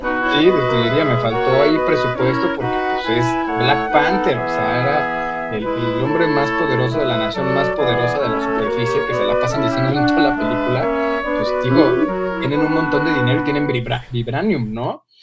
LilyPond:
<<
  \new Staff \with { instrumentName = "flute" } { \time 4/4 \tempo 4 = 139 b'8 cis''8 dis''4 e''4 fis''8 e''8 | dis''4 cis''4 fis''4 gis''4 | fis''2 e''2~ | e''4 b'4 cis''2 |
e''4 d''2 cis''4~ | cis''4 d''4 e''4 fis''4 | e''2 d''4 cis''4~ | cis''4 b'2. | }
  \new Staff \with { instrumentName = "oboe" } { \time 4/4 fis'4 b'2 cis''4 | b'4 ais'4 b'2 | cis''4 b'8 a'8 gis'2~ | gis'4 b'4 a'2 |
b'4 a'4 gis'4 e'8 a'8 | cis''4. b'8 a'8 g'8 fis'4 | b'4 cis''4. b'4. | ais'4 fis'2. | }
  \new Staff \with { instrumentName = "clarinet" } { \time 4/4 dis'8 e'8 fis'4 gis'4 fis'4~ | fis'4 e'4 fis'4 e'4~ | e'4 dis'4 b2~ | b4 e'2.~ |
e'4 fis'4 b4 cis'4 | fis'8 g'8 fis'4 e'4 d'4~ | d'4 cis'4 d'8 fis'8 g'4 | fis'8 e'8 d'2. | }
  \new Staff \with { instrumentName = "bassoon" } { \time 4/4 b,4 b8 ais8 gis4 ais4 | b4 cis'4 dis'4 e'4 | a4 b4 e2~ | e4 gis4 a2 |
gis4 fis4 e4 a4 | ais4 b4 cis'4 d'4 | gis4 ais4 b4 e4 | fis4 b2. | }
>>